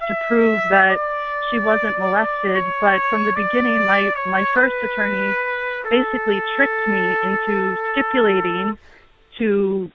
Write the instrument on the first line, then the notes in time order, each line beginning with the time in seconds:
trumpet
0.00 E5
0.88 D5
2.54 C#5
3.35 D5
4.14 C#5
4.59 B4
5.84 A4